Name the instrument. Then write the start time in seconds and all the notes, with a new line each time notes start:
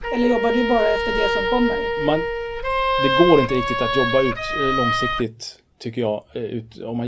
oboe
0.03 A#4
2.63 C5
3.48 C#5
4.35 D#5